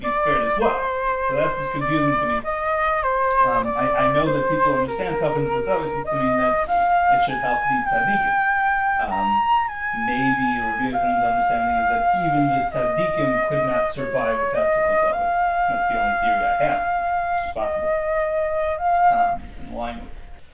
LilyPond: \new Staff \with { instrumentName = "flute" } { \time 4/4 \tempo 4 = 99 d''4 c''2 d''4 | dis''4 c''4 d''4 c''4 | ais'2 dis''4 f''4 | gis''4 g''2 ais''4 |
gis''2 f''2~ | f''4 dis''2 cis''4 | dis''4 f''2.~ | f''4 dis''2 f''4 | }